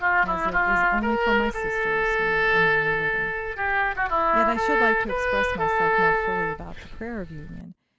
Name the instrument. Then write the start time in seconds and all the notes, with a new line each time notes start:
oboe
0.00 F4
0.26 E4
0.52 F4
1.01 A#4
1.53 A4
3.56 G4
3.96 F#4
4.09 E4
4.55 A4
5.08 B4
5.58 A4